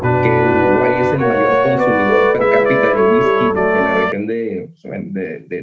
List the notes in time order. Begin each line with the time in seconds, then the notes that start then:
0.00 B2 D4 F#4 B4
0.61 B3
1.18 A#3 F#4 C#5
1.77 B3 B4 D5
2.07 A3
2.37 G#3 E4 E5
2.65 D5
2.94 A3 A4 C#5
3.22 G3
3.54 F#3 A3 D5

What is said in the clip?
que Uruguay es el mayor consumidor per cápita de whisky en la región de, de,